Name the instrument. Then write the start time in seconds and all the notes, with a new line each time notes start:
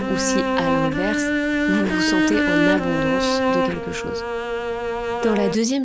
cello
0.00 C4
0.92 D4
1.89 D#4
2.33 D4
2.78 C4
3.72 A#3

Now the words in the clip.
ou si, à l'inverse, vous vous sentez en abondance de quelque chose. Dans la deuxième